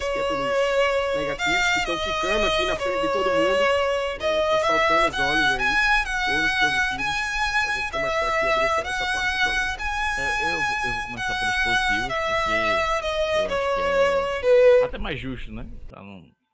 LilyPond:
\new Staff \with { instrumentName = "violin" } { \time 4/4 \tempo 4 = 129 cis''2. f''4 | dis''2 cis''2~ | cis''4 dis''4 e''4 fis''4 | gis''4 fis''2 gis''4~ |
gis''4 e''2 fis''4~ | fis''4 gis''2. | fis''2 e''2 | dis''4 cis''2 b'4 | }